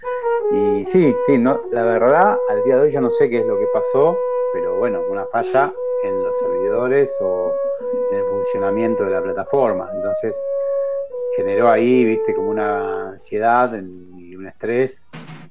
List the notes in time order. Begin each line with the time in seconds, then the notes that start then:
0.02 B4
0.22 A#4
0.40 G#4
0.83 F#4
1.01 B4
1.45 A#4
1.63 F#4
2.05 B4
2.89 A#4
3.30 B4
5.36 F#4
5.73 B4
6.99 C#5
7.79 B4
9.44 C#5
9.85 D#5
10.27 C#5
11.10 B4
11.90 A4